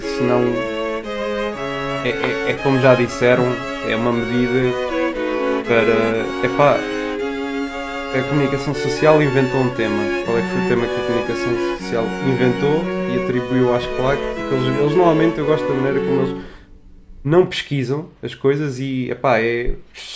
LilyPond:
<<
  \new Staff \with { instrumentName = "violin" } { \time 4/4 \tempo 4 = 117 cis''2 dis''4 e''4 | fis''4 gis''4 e''2 | fis''4 dis''8 cis''8 b'4 e''4 | fis''2 f''2~ |
f''4 fis''8 gis''8 a''4 gis''4 | a''4 gis''2 fis''4~ | fis''4 cis''4 dis''2 | e''4 cis''4 b'4 a'4 | }
  \new Staff \with { instrumentName = "violin" } { \time 4/4 gis'4 cis''4 c''4 cis''4~ | cis''16 c''16 cis''8 dis''4 cis''2~ | cis''4 b'4 fis'4 gis'4 | fis'4 gis'2 cis''4~ |
cis''4 a'8 b'8 cis''2~ | cis''4 d''4 cis''8 b'8 ais'4~ | ais'2 b'2~ | b'4 a'4 fis'2 | }
  \new Staff \with { instrumentName = "viola" } { \time 4/4 e'2 gis'2 | a'4 gis'2. | fis'4. e'8 dis'8 cis'8 b4 | cis'4 dis'4 cis'4 gis'4~ |
gis'4 fis'2 f'4 | fis'2 f'4 cis'4~ | cis'4 fis'2. | e'2 d'4 cis'4 | }
  \new Staff \with { instrumentName = "cello" } { \time 4/4 cis'4 a4 gis4 cis4 | cis'4 c'4 cis'2 | ais4 b4 a4 gis4 | ais4 c'4 cis'2~ |
cis'4 d'4 cis'8 b8 cis'4 | fis4 b4 cis'4 fis4~ | fis2 b4 a4 | gis4 a4 b4 fis4 | }
>>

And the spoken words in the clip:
senão é, é, é como já disseram, é uma medida para. Epá, a comunicação social inventou um tema. Qual é que foi o tema que a comunicação social inventou e atribuiu às claques? Porque eles, eles normalmente, eu gosto da maneira como eles não pesquisam as coisas e epá, é,